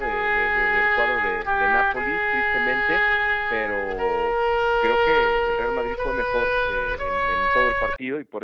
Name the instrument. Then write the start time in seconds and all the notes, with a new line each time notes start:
oboe
0.00 G#4
1.45 G4
1.95 G#4
3.98 A#4
5.97 B4
6.98 C#5